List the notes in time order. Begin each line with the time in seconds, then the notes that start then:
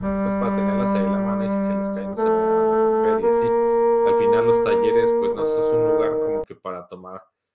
0.01 G3
2.15 A3
3.20 A#3
5.36 D#3